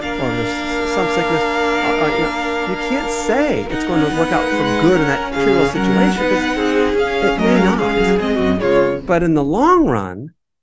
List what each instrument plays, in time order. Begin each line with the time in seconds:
0.00 cello A#3, viola D4, violin A#4 F5
3.69 viola D#4, cello D#4, violin F#5
3.90 cello C#4
4.10 cello B3, violin B4
4.33 cello A#3
4.50 cello G#3
4.90 viola C#4, cello C#4, violin A#4
5.32 cello C#3, violin G#4 F5
5.74 cello F#3, violin A#4 F#5
6.15 cello B3, viola D#4, violin B4
6.55 cello C4, violin G#4
6.93 cello C#4, viola C#4, violin F5
7.38 cello F#3, violin A#4 D#5
7.55 violin F5
7.64 violin F#5
7.76 cello G#3, violin G#4 F5
7.99 cello F#3
8.19 cello G#3, viola C4, violin D#5
8.35 cello F#2, violin F#4
8.58 cello C#3, viola G#3, violin F4 C#5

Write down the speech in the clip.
or there's some sickness. Uh, uh, you know, you can't say it's going to work out for good in that trivial situation because it may not. But in the long run,